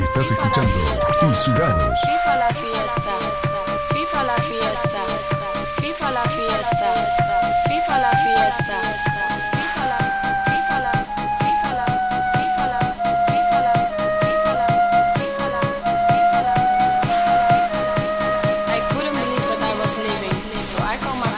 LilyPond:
\new Staff \with { instrumentName = "flute" } { \time 4/4 \tempo 4 = 95 c''4. d''8 dis''4 f''4 | d''1~ | d''4. dis''4 f''4.~ | f''8 g''4 gis''2 g''8~ |
g''4. gis''4 fis''4.~ | fis''8 f''4. dis''4 f''4 | cis''4 f''4 fis''4 f''4 | dis''2 cis''2 | }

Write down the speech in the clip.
Estás FIFA la escuchando fiesta. Fisurados. FIFA la fiesta, FIFA la fiesta, FIFA la fiesta, FIFA la fiesta, FIFA la, FIFA la, FIFA la, FIFA la, FIFA la, FIFA la, FIFA la, FIFA la, FIFA la. I couldn't believe what I was living, so I called my